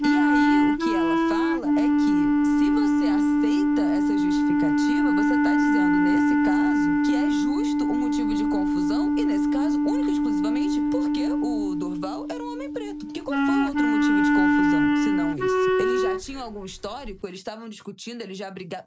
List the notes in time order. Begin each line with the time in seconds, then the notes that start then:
0.00 D4
0.77 E4
1.60 D4
13.28 C#4
13.73 D4
15.37 F#4